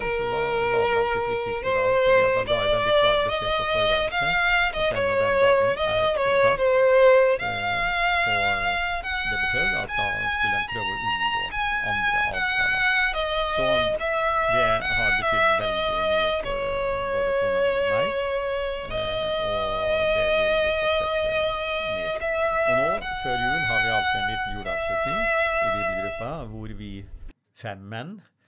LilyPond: \new Staff \with { instrumentName = "violin" } { \time 4/4 \tempo 4 = 73 ais'2 c''4 d''4 | dis''4 f''8. dis''16 cis''4 dis''8 cis''8 | c''4 f''2 fis''4 | gis''4 ais''4 gis''4 fis''4 |
dis''4 e''4 fis''8 e''8 dis''4 | cis''2. dis''4~ | dis''2. e''4 | fis''2 e''2 | }